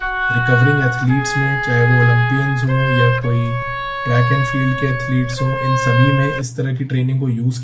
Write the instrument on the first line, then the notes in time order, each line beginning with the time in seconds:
oboe
0.00 F#4
1.09 G#4
2.67 C5
3.22 C#5
5.36 C5